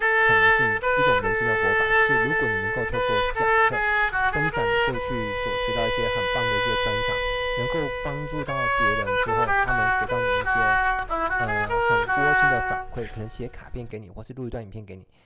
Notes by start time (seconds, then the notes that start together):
0.00 A4
0.82 B4
1.22 A4
2.92 B4
3.35 A4
3.71 G#4
4.12 F#4
4.32 G#4
4.52 A#4
4.93 B4
8.47 C#5
9.05 B4
9.26 A4
9.46 G4
9.66 F#4
10.08 B4
10.44 F#4
11.09 E4
11.29 F#4
11.47 G#4
11.69 A#4
12.06 F#4